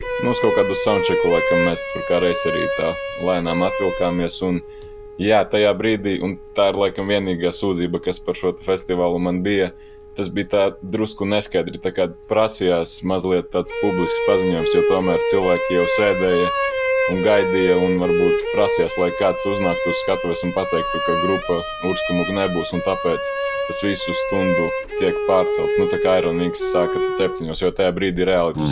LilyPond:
\new Staff \with { instrumentName = "violin" } { \time 4/4 \tempo 4 = 70 b'4 ais'8 c''8 cis''2 | c''4 gis'2.~ | gis'1~ | gis'1 |
ais'4 gis'8 ais'8 c''4 cis''8 c''8 | ais'4 gis'8 ais'8 c''2 | cis''4 dis''4. cis''4. | c''4 gis'2 fis'4 | }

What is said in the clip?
nu, uz kaut kādu soundchecku, laikam, mēs tur kā reiz arī tā lēnām atvilkāmies. Un, jā, tajā brīdī, un tā ir laikam vienīgā sūdzība, kas par šo festivālu man bija. Tas bija tā drusku neskaidri. Tā kā prasījās mazliet tāds publisks paziņojums, jo tomēr cilvēki jau sēdēja un gaidīja, un varbūt prasījās, lai kāds uznāktu uz skatuves un pateiktu, ka grupa Urskumu nebūs, un tāpēc tas visu stundu tiek pārcelt. Nu, tā kā Ironvings sāka septiņos, jo tajā brīdī reāli tu mm.